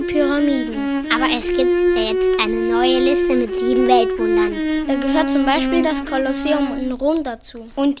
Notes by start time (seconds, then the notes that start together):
0.00 F4
0.36 D#4
0.73 C#4
1.03 D#4
1.43 F4
2.06 F#4
2.43 F4
3.48 F#4
4.18 F4
4.51 D#4
4.85 C#4
5.52 C4
5.88 C#4
6.06 D#4
6.23 C#4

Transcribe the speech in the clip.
Pyramiden. Aber es gibt jetzt eine neue Liste mit sieben Weltwundern. Da gehört zum Beispiel das Kolosseum in Rom dazu. Und